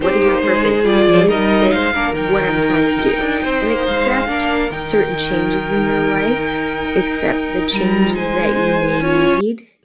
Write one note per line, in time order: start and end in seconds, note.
0.00 0.21 C4
0.00 0.83 D#4
0.00 0.42 G4
0.00 0.84 C5
0.21 0.41 A#3
0.41 0.84 G#3
0.41 1.27 G#4
0.83 1.06 G3
0.83 1.26 F4
0.83 1.27 D5
1.07 1.28 F3
1.28 1.71 G3
1.28 1.92 D#4
1.28 1.71 A#4
1.28 1.70 D#5
1.70 1.94 G#3
1.70 1.93 C5
1.70 2.13 F5
1.93 2.13 A#3
1.93 2.14 D4
1.93 3.42 A#4
2.13 2.98 D#3
2.13 4.27 D#4
2.13 3.85 G5
3.00 3.20 D#4
3.20 3.41 D4
3.42 3.66 C4
3.42 4.28 C5
3.66 3.87 A#3
3.85 4.28 G#3
3.85 4.71 F5
4.27 4.71 A#3
4.27 4.70 D4
4.27 8.14 A#4
4.71 6.84 D#3
4.71 9.00 D#4
4.71 7.71 G5
6.84 7.70 D#4
7.72 8.14 G3
7.72 8.14 A#5
8.14 9.00 G#3
8.14 9.01 C5
8.14 9.41 G#5
9.00 9.41 C#4
9.00 9.41 F4
9.00 9.41 C#5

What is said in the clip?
What is my purpose? Is this what I'm trying to do? And accept certain changes in your life accept the changes that you may need